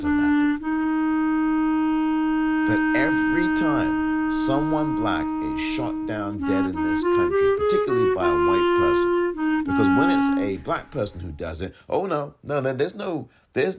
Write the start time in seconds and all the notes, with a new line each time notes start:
0.00 D4
0.59 D#4
6.39 C#4
6.73 D#4
7.01 F4
7.29 G4
7.57 G#4
7.86 F#4
8.20 F4
9.33 D#4
9.63 C#4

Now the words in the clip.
Doesn't have to. But every time someone black is shot down dead in this country, particularly by a white person, because when it's a black person who does it, oh no, no, there's no, there's